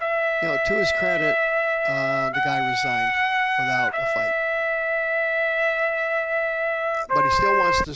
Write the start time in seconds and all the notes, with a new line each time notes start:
0.00 E5
2.33 F#5
3.92 E5
7.09 C5